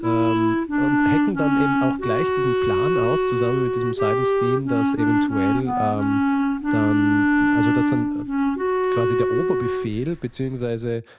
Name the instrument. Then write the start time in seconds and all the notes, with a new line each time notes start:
clarinet
0.00 E4
0.67 D4
1.32 C#4
1.98 F#4
3.96 G4
4.62 C#4
4.95 D4
5.27 C#4
5.63 B3
5.94 C#4
6.61 D4
8.25 C#4
8.56 F#4